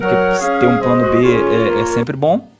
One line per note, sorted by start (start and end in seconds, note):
0.00 0.41 F#3
0.00 0.39 A#4
0.00 0.80 C#5
0.00 0.41 F#5
0.39 0.80 C#4
0.39 1.00 G#4
0.39 0.81 F5
0.80 1.21 G#3
0.80 1.21 C5
0.80 1.22 D#5
1.00 1.21 F#4
1.21 1.65 C#3
1.21 2.03 F4
1.21 1.63 G#4
1.21 2.03 C#5
1.63 2.03 A#3
1.63 2.03 A#4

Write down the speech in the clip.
Porque ter um plano B é, é sempre bom.